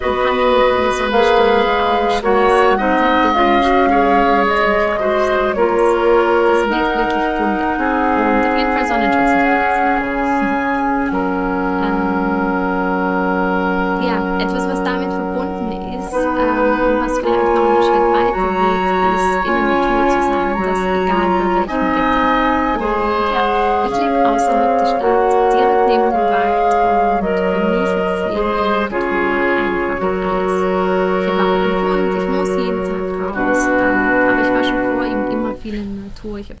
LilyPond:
<<
  \new Staff \with { instrumentName = "flute" } { \time 4/4 \tempo 4 = 54 dis''4 f''4 fis''4 f''4 | dis''4 cis''4 fis''2 | f''8 fis''8 gis''4 fis''2~ | fis''2.~ fis''8 gis''8~ |
gis''8 ais''4 gis''4 ais''4 gis''8~ | gis''4 fis''8 f''4 fis''4 f''8~ | f''8 dis''4. cis''2~ | cis''2 b'2 | }
  \new Staff \with { instrumentName = "oboe" } { \time 4/4 b'2 cis''8 dis''4 cis''8~ | cis''8 c''8 ais'2 gis'4~ | gis'2 ais'2~ | ais'2~ ais'8 b'4 cis''8~ |
cis''2.~ cis''8 dis''8~ | dis''8 c''4 cis''2~ cis''8~ | cis''4. c''8 gis'4 ais'4~ | ais'2 fis'2 | }
  \new Staff \with { instrumentName = "clarinet" } { \time 4/4 fis'4 gis'4 fis'8 dis'8 f'16 fis'16 gis'8~ | gis'8 fis'8 f'4 dis'2 | cis'1~ | cis'2~ cis'8 dis'4 f'8~ |
f'8 fis'4 f'4 fis'8 f'8 dis'8~ | dis'8 gis'2 fis'4 gis'8~ | gis'8 ais'4 gis'8 f'4 fis'4~ | fis'2 d'2 | }
  \new Staff \with { instrumentName = "bassoon" } { \time 4/4 b4 ais8 gis8 ais8 c'8 cis'4 | gis4 ais4 dis'4 c'4 | cis'4 cis4 fis2~ | fis2~ fis8 b4 ais8~ |
ais8 fis4 cis'4 fis4 c'8~ | c'8 gis4 cis'8 c'8 ais4 gis8~ | gis8 fis4 gis8 cis4 fis4~ | fis2 b,2 | }
>>